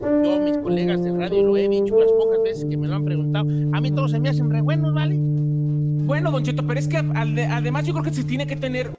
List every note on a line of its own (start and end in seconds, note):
0.02 0.65 D4
0.65 1.29 F3
1.29 1.90 G3
1.90 2.54 A3
2.54 8.92 D3